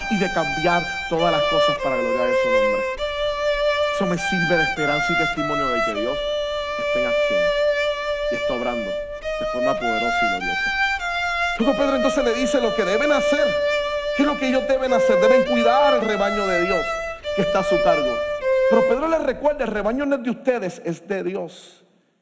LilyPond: \new Staff \with { instrumentName = "violin" } { \time 4/4 \tempo 4 = 101 g''2 d''4 c''4~ | c''4 d''2 g''4 | f''4 e''4 d''2~ | d''2.~ d''8 dis''8~ |
dis''8 f''4 g''4 f''4 dis''8~ | dis''8 d''2.~ d''8~ | d''4 c''4 d''4 e''4~ | e''4 d''2 c''4 | }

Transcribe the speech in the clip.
y de cambiar todas las cosas para gloria de su nombre. Eso me sirve de esperanza y testimonio de que Dios está en acción y está obrando de forma poderosa y gloriosa. Luego Pedro entonces le dice lo que deben hacer. ¿Qué es lo que ellos deben hacer? Deben cuidar el rebaño de Dios que está a su cargo. Pero Pedro les recuerda, el rebaño no es de ustedes, es de Dios.